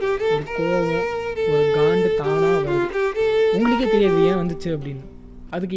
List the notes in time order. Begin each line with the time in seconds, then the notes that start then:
0.00 G4
0.19 A4
0.46 A#4
1.35 A4
2.23 G4
2.67 F4
2.92 G4
3.15 A4
3.60 A#4
3.84 A4
4.03 G4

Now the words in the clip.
ஒரு கோபம் ஒரு காண்டு தானாக வருது. உங்களுக்கே தெரியாது ஏன் வந்துச்சு அப்படின்னு. அதுக்கு